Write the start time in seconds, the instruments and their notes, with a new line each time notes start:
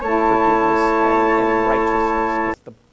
0.00 bassoon A3, saxophone E4, flute C#5 A5